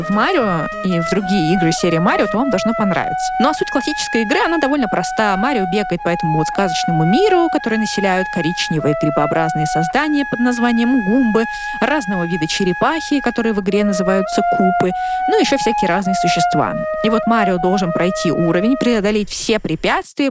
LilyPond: \new Staff \with { instrumentName = "flute" } { \time 4/4 \tempo 4 = 101 dis''4. e''8 fis''4 dis''4 | e''4 fis''4 gis''2 | fis''2 gis''4 fis''4~ | fis''8. gis''2 e''4 fis''16~ |
fis''8. gis''2.~ gis''16~ | gis''2. dis''4 | f''4 fis''4 gis''4 f''4 | dis''4 f''8 fis''8 dis''2 | }